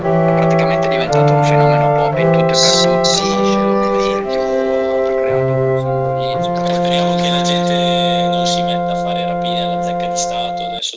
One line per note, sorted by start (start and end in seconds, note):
0.00 1.07 E3
0.00 1.05 G4
0.00 1.06 C#5
0.00 1.06 E5
1.06 2.13 D3
1.06 2.14 A4
1.06 2.11 D5
1.06 2.12 F5
2.11 2.65 E3
2.11 6.33 G4
2.11 3.17 C5
2.11 3.16 E5
2.65 3.17 F3
3.16 4.22 G3
3.16 4.22 B4
3.16 4.21 D5
4.22 5.27 C4
4.22 10.79 C5
4.22 5.81 E5
5.29 6.34 C3
5.81 10.79 F5
6.33 10.79 F3
6.33 10.79 A4